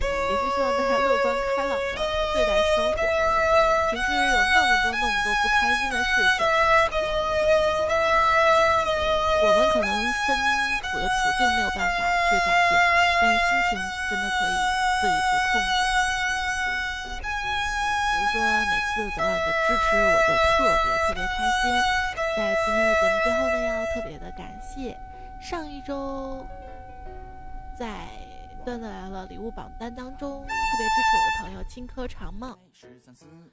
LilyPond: \new Staff \with { instrumentName = "violin" } { \time 4/4 \tempo 4 = 61 cis''2 dis''4 e''4 | fis''4 gis''4 fis''8 e''8 dis''4 | e''4 dis''4 gis''4 fis''4 | f''2 fis''2~ |
fis''4. gis''2 e''8~ | e''4. fis''4 e''4.~ | e''8 fis''2.~ fis''8~ | fis''2. a''4 | }